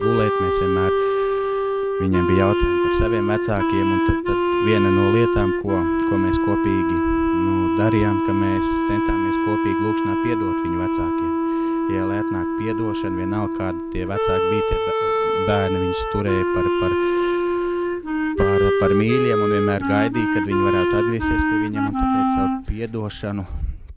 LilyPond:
\new Staff \with { instrumentName = "clarinet" } { \time 4/4 \tempo 4 = 85 g'2. f'4~ | f'4 e'4 f'2 | e'1~ | e'1~ |
e'1 | a'2. f'4~ | f'4. dis'8 g'4 gis'4 | cis'8 dis'8 f'4 dis'8. cis'16 c'4 | }